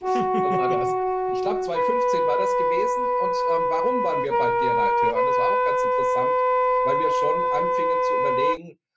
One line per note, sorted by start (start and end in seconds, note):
0.01 1.72 F#4
1.73 4.28 B4
4.28 5.13 A#4
5.13 8.56 B4